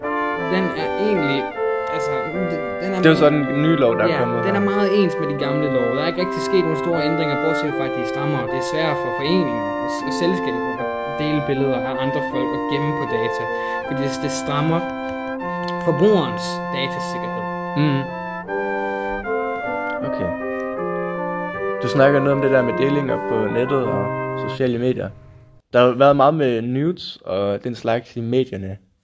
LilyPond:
<<
  \new Staff \with { instrumentName = "trumpet" } { \time 4/4 \tempo 4 = 78 d''4 g''8 f''16 g''16 f''2 | e''4 d''2 e''4 | c''4 f''4 g''4 a''4 | ais''4 a''4 g''4. a''8 |
ais''4 a''4 g''2 | a''1 | g''4 f''4 dis''4 d''4~ | d''4 c''4 b'4 c''4 | }
  \new Staff \with { instrumentName = "horn" } { \time 4/4 a'4 g'4 c''4 d''4~ | d''8 c''4. b'4 c''4 | g'4 d''4 c''2 | d''4 a'4 d''4 c''4 |
ais'4 c''2.~ | c''1 | b'4 c''8 d''4 c''4. | b'4 c''8 gis'8 g'2 | }
  \new Staff \with { instrumentName = "trombone" } { \time 4/4 f'8 e'8 d'4 a'4 g'4~ | g'4 a'4 g'2 | e'4 a'4 g'4 f'4~ | f'2. e'4 |
f'2 e'2 | f'2.~ f'8 e'8 | d'4 c'8 d'8 dis'8 g'8 gis'8 d'8 | g'8 f'8 dis'4 d'8 dis'16 f'16 dis'4 | }
  \new Staff \with { instrumentName = "tuba" } { \time 4/4 d'8 c'8 b4 a4 b4 | c'4 f4 g4 c'4~ | c'4 d'4 e'4 f'4 | d'4 c'4 ais4 c'4 |
d'4 a8 ais8 c'2 | f1 | g4 a8 b8 c'4 f4 | g4 gis8 f8 g4 c4 | }
>>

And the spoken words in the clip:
den er egentlig altså, den, den er, Det er jo sådan en ny lov, der er ja, kommet den her. er meget ens med de gamle love. Der er ikke rigtig sket nogle store ændringer, bortset fra, at de er strammere. Det er sværere for foreninger og, og selskaber at dele billeder af andre folk og gemme på data. Fordi det, det strammer forbrugerens datasikkerhed. Mm. Okay. Du snakker noget om det der med delinger på nettet og sociale medier. Der har været meget med nudes og den slags i medierne